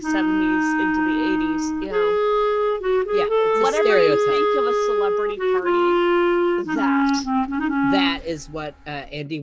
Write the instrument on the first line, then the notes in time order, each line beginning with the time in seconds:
clarinet
0.00 D#4
1.89 G#4
2.80 F#4
3.05 G#4
3.28 A4
3.73 G#4
5.37 F#4
5.62 F4
6.64 D#4
6.75 C#4
7.22 C4
7.47 C#4
7.59 D#4
7.68 C#4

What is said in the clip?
seventies into the eighties. You know, Yeah, it's a whatever you think of a celebrity party, that that is what uh, Andy